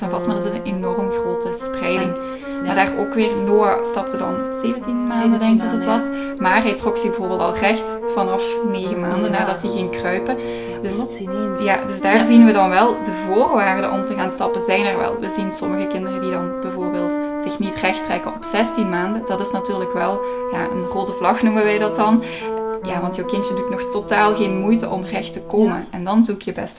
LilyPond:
\new Staff \with { instrumentName = "bassoon" } { \time 4/4 \tempo 4 = 75 f4 ais4 c'4 cis'4 | ais4 c'4 gis4 cis'4 | c'8 ais8 a4 ais4 f4 | ais,2 c'4 d'4 |
dis'4 c'4 ais4 dis'8 d'8 | c'4 d'4 dis'4 e'4 | b2. e4 | a8 fis8 b4 e2 | }